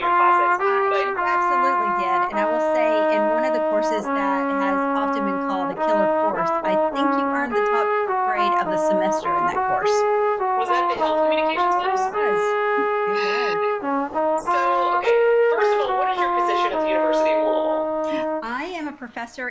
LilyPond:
\new Staff \with { instrumentName = "trombone" } { \time 4/4 \tempo 4 = 104 f'4 g'4 f'2 | dis'2. cis'4~ | cis'2 dis'4 e'8 dis'8 | cis'4 gis'4 fis'8 f'8 dis'4 |
f'8 fis'8 gis'4 fis'8 f'8 dis'4 | f'8 fis'8 gis'2. | cis'8 dis'8 f'4 ais'4 gis'8 fis'8 | f'4 dis'2. | }